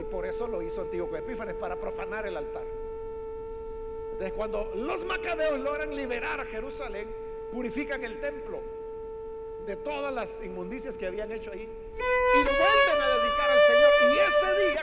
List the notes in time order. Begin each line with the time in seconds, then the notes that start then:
0.00 A4
11.99 B4
12.47 C#5
12.89 D5